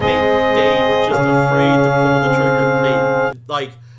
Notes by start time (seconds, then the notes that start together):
0.00 G#3 C4 G#4 D#5
1.10 C#3 C#4 F5
2.21 C4